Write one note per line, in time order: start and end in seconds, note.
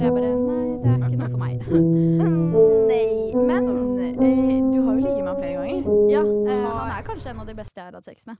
0.00 0.83 B3
0.83 1.66 B2
1.70 2.52 E3
2.52 3.33 A3
3.33 4.16 B3
4.17 5.00 C4
5.00 5.84 C#4
5.84 6.68 G#3